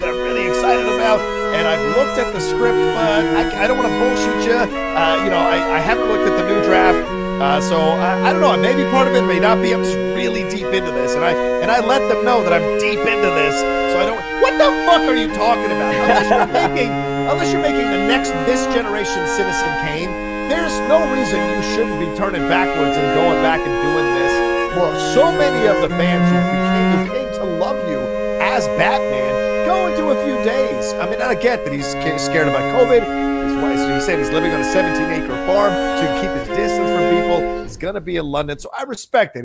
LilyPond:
<<
  \new Staff \with { instrumentName = "violin" } { \time 4/4 \tempo 4 = 51 dis''4 e''4 fis''2 | e''4 dis''4 cis''2~ | cis''4 dis''2 f''4 | g''4 gis''4 f''2 |
g''4 gis''2 f''4 | gis''4 fis''4 f''4 dis''4~ | dis''2. f''4~ | f''8 fis''8 gis''4 fis''4 f''4 | }
  \new Staff \with { instrumentName = "violin" } { \time 4/4 b'2 ais'4 b'4 | cis''8 ais'8 fis'8 gis'8 ais'2~ | ais'4 b'4 c''4 cis''8 c''8 | ais'4 c''4 gis'2 |
ais'4 c''2 gis'4 | cis''4. c''8 cis''4 c''4~ | c''2. cis''4 | gis'2 cis''4 c''4 | }
  \new Staff \with { instrumentName = "viola" } { \time 4/4 fis'4 gis'4 fis'8 e'8 dis'4 | cis'4 dis'8 e'8 fis'2~ | fis'2 gis'2 | dis'2 cis'2~ |
cis'4 dis'2 cis'8 dis'8 | f'4 fis'4 gis'2~ | gis'1 | cis'4 dis'4 cis'4 f'4 | }
  \new Staff \with { instrumentName = "cello" } { \time 4/4 b4 gis4 dis4 gis4 | ais4 b4 fis2~ | fis4 b4 gis4 cis'4 | dis'4 gis4 cis4 cis'8 c'8 |
ais4 gis2 cis'8 c'8 | ais4 dis4 f8 fis8 gis4~ | gis2. cis4 | cis'4 c'4 ais4 gis4 | }
>>